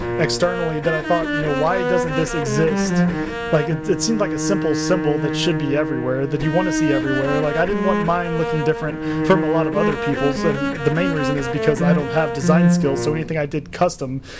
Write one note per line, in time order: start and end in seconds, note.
0.00 0.41 A#2
0.42 0.83 A#3
0.85 1.03 F4
1.03 1.24 D#4
1.24 1.44 D4
1.46 1.67 C4
1.67 2.08 B3
2.08 2.27 C4
2.27 2.46 A#3
2.46 2.67 G#3
2.69 2.89 G3
2.89 3.09 F3
3.11 3.27 D#3
3.27 3.69 A#3
3.71 6.40 D#3
6.42 7.04 D#4
7.04 7.25 D4
7.25 7.44 C4
7.44 7.65 A#3
7.69 8.06 G#3
8.06 8.88 A#3
8.90 9.73 D#3
9.73 9.93 G#3
9.93 10.13 A#3
10.15 10.35 C4
10.35 10.54 G#3
10.54 10.75 C#4
10.76 10.96 A#3
10.96 11.16 C#4
11.16 11.37 C4
11.38 11.55 A#3
11.55 11.76 A3
11.79 11.99 F3
11.99 12.40 A#3
12.42 12.82 F3
12.82 13.24 A#2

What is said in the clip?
externally. That I thought, you know, why doesn't this exist? Like it, it seemed like a simple symbol that should be everywhere, that you want to see everywhere. Like I didn't want mine looking different from a lot of other people's, and the main reason is because I don't have design skills, so anything I did custom